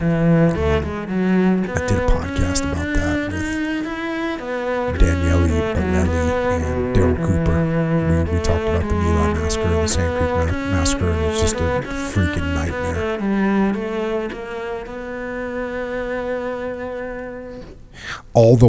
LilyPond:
\new Staff \with { instrumentName = "cello" } { \time 4/4 \tempo 4 = 109 e4 a8 gis8 fis4 b4 | cis'4 d'4 dis'4 e'4 | b4 cis'4 a8 fis8 b4 | b,4 e2 a4 |
gis4 a4 b4 cis'4 | a4 b8 cis'8 d'8 cis'8 b8 a8 | g4 a4 ais4 b4~ | b1 | }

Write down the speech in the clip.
Um, I did a podcast about that with Daniele Bolelli and Darryl Cooper. We we talked about the My Lai massacre and the Sand Creek ma- massacre, and it's just a freaking nightmare. All the